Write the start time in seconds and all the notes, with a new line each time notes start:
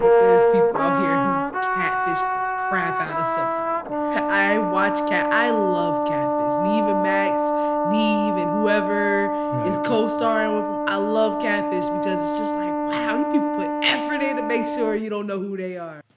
0.00 A#3
0.76 C#4
1.53 F#4
3.07 E4
3.85 D4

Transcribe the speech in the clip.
That there's people out here who catfish the crap out of somebody. I watch cat. I love catfish. Nev and Max, Nev and whoever is co-starring with them. I love catfish because it's just like, wow, these people put effort in to make sure you don't know who they are.